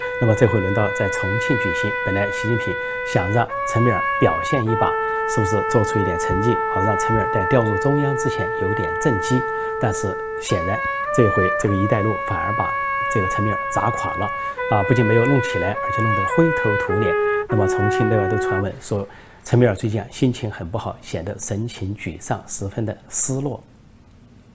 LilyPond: \new Staff \with { instrumentName = "trumpet" } { \time 4/4 \tempo 4 = 103 b'1~ | b'2 cis''2 | a'1~ | a'1~ |
a'2 cis''4 d''4 | cis''1~ | cis''4 b'2 cis''4 | b'4 gis'4 fis'2 | }